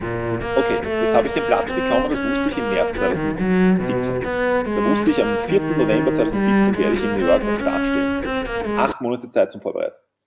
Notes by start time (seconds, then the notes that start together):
0.00 A#2
0.41 A#3
0.84 A3
1.25 A#3
1.68 C4
2.13 C#4
2.51 A#3
2.97 B3
3.14 D#3
3.39 F#3
3.79 B2
4.24 B3
4.65 G#3
5.06 A#3
5.48 D#3
6.31 G3
6.74 G#3
6.98 A#3
7.20 C4
7.41 G#3
7.59 C#4
8.25 C4
8.45 A#3
8.64 G#3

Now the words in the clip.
Okay, jetzt habe ich den Platz bekommen, das wusste ich im März 2017. Da wusste ich, am 4. November 2017 werde ich in New York am Start stehen. Acht Monate Zeit zum Vorbereiten.